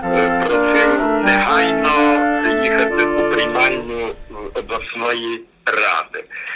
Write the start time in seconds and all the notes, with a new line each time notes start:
0.00 F3 C4 A4 F5
0.48 A#3 D4 F4 D5
0.97 A3 A#4 E5
1.22 G3 G5
1.46 A3 C#4 A4 F5
1.68 E5
1.92 D4 F5
2.42 A3 E5
2.67 C#4
2.88 D3 F4 D5